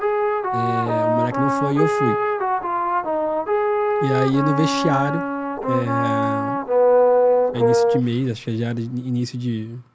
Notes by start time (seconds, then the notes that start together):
0.00 G#4
0.43 F#4
0.88 D#4
1.31 C#4
1.76 G#4
2.39 F#4
2.62 F4
3.04 D#4
3.46 G#4
4.32 C#4
5.63 C4
5.84 C#4
6.66 B3
7.58 A#3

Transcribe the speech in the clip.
É, o moleque não foi e eu fui. E aí no vestiário, é, foi início de mês, acho que já era início de,